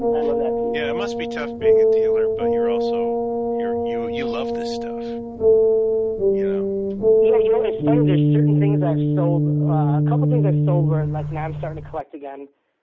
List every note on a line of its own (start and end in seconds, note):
0.00 1.60 A#3
1.60 2.38 A3
2.38 5.38 A#3
5.39 6.18 A3
6.18 6.98 G3
7.00 7.79 A3
7.79 10.99 D3